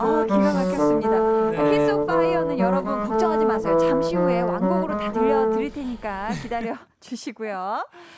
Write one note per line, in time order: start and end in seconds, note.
0.00 0.26 A3
0.28 0.52 G3
0.52 0.76 F#3
0.76 1.01 D3
1.01 1.52 A3
1.55 2.06 D3
2.06 2.57 E3
2.57 2.82 F#3
2.83 3.08 G#3
3.08 3.59 A3
3.63 4.12 E3
4.12 4.60 F3
4.60 4.85 F#3
4.88 5.13 G#3
5.13 5.64 A3